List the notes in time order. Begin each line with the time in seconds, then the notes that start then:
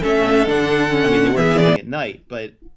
0.00 A3 C#4 A4 E5
0.46 D3 D4 F#5
0.89 C#4
1.36 E3 B3 G#4 E5
1.57 D5